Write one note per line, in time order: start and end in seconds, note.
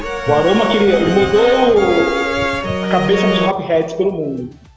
0.00 0.89 A#3
0.00 0.89 A#4
0.00 0.87 C#5
0.00 1.76 F#5
0.89 1.76 C4
0.89 2.63 G#4
0.89 1.77 D#5
1.76 2.63 C#4
1.76 2.85 C#5
1.76 2.62 F5
2.63 3.50 F#3
2.63 3.50 A#4
2.63 3.51 D#5
2.88 3.10 D#5
3.11 3.51 C#5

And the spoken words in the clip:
O aroma que ele, ele mudou a cabeça dos hopheads pelo mundo,